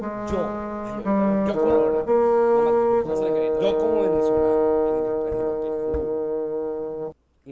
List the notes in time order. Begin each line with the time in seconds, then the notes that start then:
0.00 G#3
1.04 G3
1.53 D#3
2.05 A#3
3.04 D#3